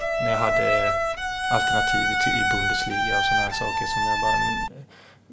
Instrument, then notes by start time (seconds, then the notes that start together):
violin
0.00 E5
1.16 F#5
2.89 G5
3.50 A5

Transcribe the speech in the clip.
När jag hade alternativ i, i Bundesliga och sådana här saker som jag bara...